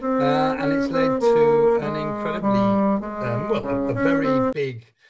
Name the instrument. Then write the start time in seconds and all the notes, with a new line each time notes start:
bassoon
0.00 C4
0.57 C#4
0.92 C4
1.20 A#3
1.81 G#3
2.41 G3
3.00 G#3
3.62 C#3
3.93 C#4
4.22 C4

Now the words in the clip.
uh, and it's led to an incredibly um, well a, a very big